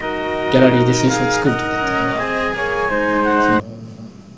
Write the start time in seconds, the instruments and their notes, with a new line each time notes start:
0.00 cello D#4 F#4, flute A#4, clarinet D#5
1.08 cello G#4, clarinet F5
1.43 cello A#4, flute D#5, clarinet F#5
1.81 cello C#4
2.18 cello C4 G#4, clarinet G#5
2.53 cello A#3, flute C#5
2.88 cello G#3 D#4, flute C5
3.24 clarinet F#5